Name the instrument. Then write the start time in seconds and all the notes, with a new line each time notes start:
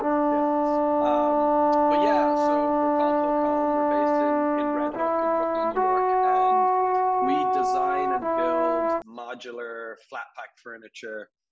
trombone
0.00 D4
4.95 E4
5.75 F#4
8.21 E4